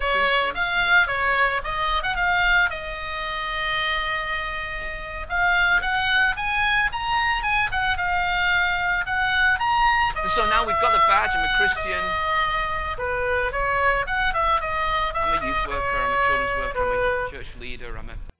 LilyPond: \new Staff \with { instrumentName = "oboe" } { \time 4/4 \tempo 4 = 111 cis''4 f''4 cis''4 dis''8. fis''16 | f''4 dis''2.~ | dis''4.~ dis''16 f''4 fis''4 gis''16~ | gis''8. ais''4 gis''8 fis''8 f''4~ f''16~ |
f''8. fis''4 ais''4 dis''4 e''16~ | e''8. fis''4 dis''2~ dis''16 | b'4 cis''4 fis''8 e''8 dis''4 | e''8 dis''8 cis''2 b'4 | }